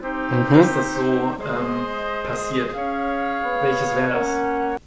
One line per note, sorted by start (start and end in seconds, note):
0.00 1.36 C4
0.00 1.37 D#4
0.00 1.38 G4
0.00 1.38 C5
1.37 2.73 G#3
1.37 4.11 G#4
1.37 2.75 C5
1.37 2.72 D#5
2.72 3.42 C#4
2.72 4.77 C#5
2.72 4.09 F5
3.42 4.10 B3
4.10 4.77 A#3
4.10 4.77 C#4
4.10 4.77 F#5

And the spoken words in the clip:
mhm. dass das so ähm, passiert. Welches wäre das?